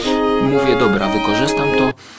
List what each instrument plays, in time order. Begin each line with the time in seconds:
0.00 tuba C4, saxophone D#4, violin G#4, oboe D#5
0.48 tuba C#4, saxophone C#4, oboe F5
0.98 saxophone D#4, violin D#5, oboe G5
1.46 violin G#4, oboe G#5
1.70 tuba C4